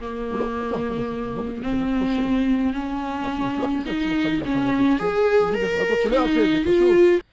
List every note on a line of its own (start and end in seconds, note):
0.00 1.62 A#3
1.62 2.73 C4
2.73 3.84 C#4
3.85 4.41 D#4
4.45 4.99 C#4
4.99 5.54 G#4
5.54 6.09 A#4
6.10 6.64 D#4
6.64 7.20 F4